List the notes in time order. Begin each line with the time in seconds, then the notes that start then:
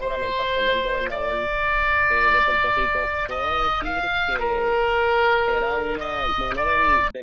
0.00 C5
1.11 D5
3.29 D#5
3.84 F5
4.39 A#4
6.00 D#5
6.56 D5